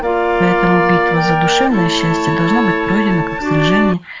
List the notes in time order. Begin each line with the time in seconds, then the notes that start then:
0.00 A#3 F4 D5 F5
1.15 A#4 G5
1.69 A3 E4 C#5 A5
3.39 D4 F#4 D5